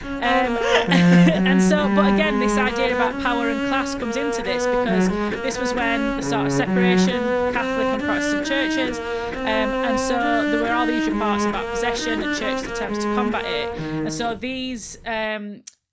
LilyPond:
\new Staff \with { instrumentName = "cello" } { \time 4/4 \tempo 4 = 135 cis'8 c'8 ais4 f4 fis4 | g4 gis4 ais8 b8 cis'4~ | cis'4 ais4 b4 fis8 gis8 | ais8 b8 cis'4 cis4 fis4 |
b4 c'4 d'4 dis'4 | ais4 c'2 d'4 | dis'4 gis4 ais4 dis'8 d'8 | c'8 ais8 gis4 ais4 dis4 | }